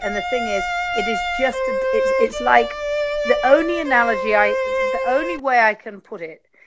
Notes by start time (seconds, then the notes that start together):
0.00 F5
1.52 C5
2.32 D5
3.84 C5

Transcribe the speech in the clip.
And the thing is, it is just, it's, it's like the only analogy I, the only way I can put it